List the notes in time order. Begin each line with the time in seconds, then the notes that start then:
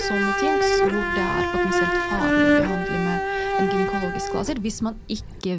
0.00 G4
0.90 F4
2.19 D4
2.65 G4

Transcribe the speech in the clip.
sånne ting, hvor det er potensielt farlig å behandle med en gynekologisk laser hvis man ikke